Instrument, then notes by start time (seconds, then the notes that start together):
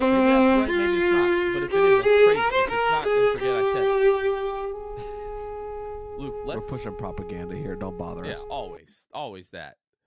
violin
0.00 C4
0.67 F4
1.70 G4
2.03 G#4
2.35 A#4
2.50 C5
2.68 A#4
3.03 G#4
3.39 G4
4.72 G#4